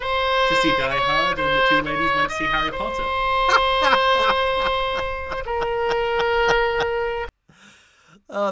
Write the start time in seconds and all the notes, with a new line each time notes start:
0.00 C5
0.90 C#5
1.36 C5
1.85 C#5
2.29 D#5
2.71 C5
5.45 A#4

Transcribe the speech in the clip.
to see Die Hard, and the two ladies went to see Harry Potter. Oh,